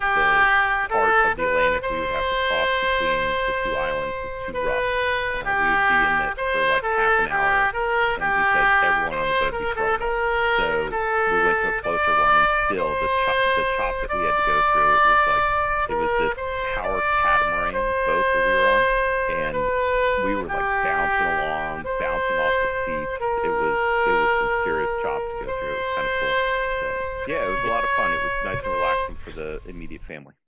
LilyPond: \new Staff \with { instrumentName = "oboe" } { \time 4/4 \tempo 4 = 66 g'4 a'8 b'8 c''2~ | c''4 b'4 g'4 c''8 a'8 | g'8 ais'8 g'4 c''8 ais'16 a'16 ais'4 | a'4 d''4 c''4. d''8~ |
d''4. ais'8 c''8 d''4 c''8~ | c''4. b'4 g'4. | c''4. ais'2~ ais'8 | c''2 cis''4. c''8 | }